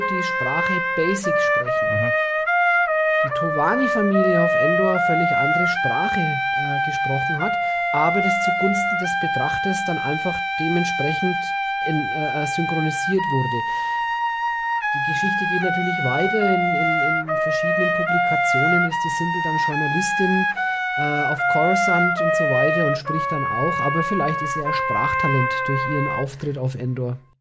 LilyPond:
\new Staff \with { instrumentName = "trumpet" } { \time 4/4 \tempo 4 = 73 c''4. d''8 dis''4 f''8 dis''8 | d''4 dis''4 f''4 g''4~ | g''4 f''2 g''4~ | g''1 |
ais''2 gis''4 fis''4 | f''4 dis''4 f''4 ais''4 | gis''4 fis''4 f''4 dis''4 | cis''2 c''2 | }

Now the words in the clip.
die Sprache Basic sprechen Aha. Die Tovani-Familie auf Endor völlig andere Sprache äh, gesprochen hat, aber das zugunsten des Betrachters dann einfach dementsprechend in, äh, äh, synchronisiert wurde. Die Geschichte geht natürlich weiter. In, in, in verschiedenen Publikationen ist die Sindel dann Journalistin äh, auf Coruscant und so weiter und spricht dann auch, aber vielleicht ist sie ja Sprachtalent durch ihren Auftritt auf Endor.